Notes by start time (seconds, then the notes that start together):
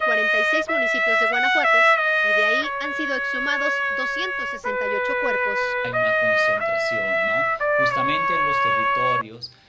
0.00 D#5
0.67 E5
1.32 F#5
1.64 E5
1.96 D#5
2.63 C#5
4.64 B4
5.93 D#5
6.59 E5
7.59 D5
7.90 C#5